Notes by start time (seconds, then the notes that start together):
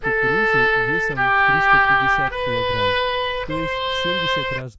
0.03 A4
1.15 G4
2.30 B4
3.49 C5